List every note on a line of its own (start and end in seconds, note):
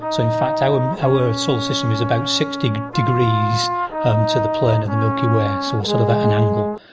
0.00 0.97 D#4
1.00 2.93 C#4
2.93 3.90 F4
3.90 4.86 D#4
4.86 5.83 C#4
5.84 6.78 G#3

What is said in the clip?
So in fact, our our solar system is about 60 degrees um, to the plane of the Milky Way. So we're sort of at an angle,